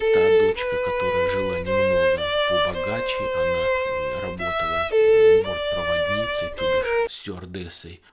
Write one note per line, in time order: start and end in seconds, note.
0.00 0.54 A4
0.55 1.64 B4
1.65 2.17 C5
2.17 2.72 D5
2.73 4.37 C5
4.39 4.91 E5
4.91 5.44 A4
5.44 6.53 D5
6.57 6.83 C5
6.83 7.07 A#4